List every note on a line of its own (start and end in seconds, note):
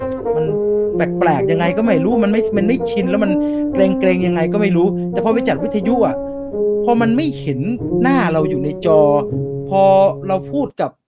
0.00 0.22 C4
0.24 0.46 A#3
0.46 0.93 G#3
0.93 1.38 F3
1.38 1.61 G3
1.62 1.84 C#4
1.84 2.07 C4
2.10 2.30 A#3
2.30 2.53 A3
2.55 2.78 F3
2.79 3.01 A#3
3.01 3.25 C4
3.25 3.71 D4
3.72 4.18 C4
4.21 5.13 F3
5.13 5.30 A#3
5.30 5.53 C4
5.58 5.81 C#4
5.83 6.06 C4
6.06 6.52 C#4
6.52 6.97 G#3
6.97 7.78 C#3
7.80 7.90 D#3
7.90 8.36 F3
8.37 8.83 F#3
8.83 9.29 G#3
9.31 10.70 C#3